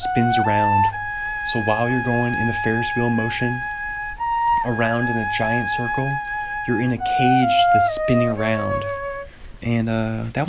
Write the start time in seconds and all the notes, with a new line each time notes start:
0.00 F#5
0.43 A5
0.91 G#5
4.17 A#5
4.63 G#5
6.97 F#5
7.41 F5
7.88 D#5
8.36 C#5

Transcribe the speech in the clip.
spins around. So while you're going in the Ferris wheel motion around in a giant circle, you're in a cage that's spinning around. And uh, that